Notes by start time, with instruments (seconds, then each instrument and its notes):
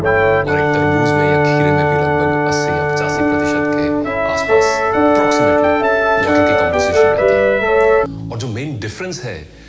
0.00 tuba A3, trombone E4, horn C#5, trumpet G5
0.43 tuba D3, trombone D4, horn A4, trumpet F#5
3.16 tuba D4
4.03 tuba C#4, trombone E4, trumpet E5
4.47 tuba A3, trombone A4, horn C#5
4.92 tuba D4, horn D5, trumpet F#5
5.62 trumpet G5
5.80 tuba C#4, horn E5, trumpet A5
6.25 tuba D4, horn D5, trumpet F#5
6.49 tuba C#4
6.71 tuba B3, trombone G4, trumpet G5
6.91 tuba A3, trombone A4, trumpet F#5
7.17 tuba G3, trombone B4, trumpet E5
7.60 tuba A3, trombone A4, horn C#5